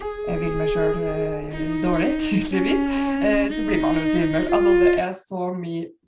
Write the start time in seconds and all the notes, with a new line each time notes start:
0.00 G#4
1.52 D#4
2.50 C#4
3.50 D#4
4.48 F4